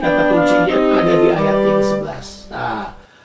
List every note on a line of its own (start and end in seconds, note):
0.00 0.67 B3
0.00 0.68 D4
0.00 0.69 D5
0.00 0.34 G5
0.35 0.68 F5
0.67 1.35 C4
0.67 1.02 D#4
0.67 1.03 G4
0.67 1.35 D#5
1.03 1.37 F4
1.03 1.37 A4
1.35 2.04 G3
1.35 2.05 G4
1.35 2.05 B4
1.35 2.03 D5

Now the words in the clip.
kata kuncinya ada di ayat yang ke-11. Nah,